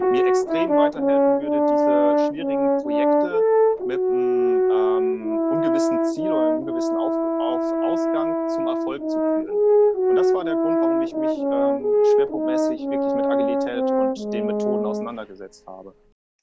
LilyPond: \new Staff \with { instrumentName = "horn" } { \time 4/4 \tempo 4 = 127 fis'4 e'8 d'8 cis'4 d'4~ | d'4 cis'4 d'4 a'4 | fis'2. e'4~ | e'4 dis'4 e'2~ |
e'2. dis'4 | gis'4 fis'4 e'4. dis'8 | cis'4 gis'4 dis'4 cis'4~ | cis'4 c'4 gis2 | }